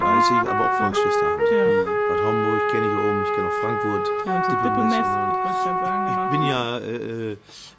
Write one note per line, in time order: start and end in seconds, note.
0.00 0.45 F4
0.46 0.92 F#4
0.93 1.38 G#4
1.38 1.84 A#4
1.85 4.26 G#4
4.26 6.57 F#4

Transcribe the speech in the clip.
Weiß auch. ich, aber auch Volksfeste haben sie. Ja. Bad Homburg kenne ich oben, ich kenne auch Frankfurt. Ja, und so Dippelmess Dippelmess, und- und- ich sagen, genau. Ich bin ja äh, äh,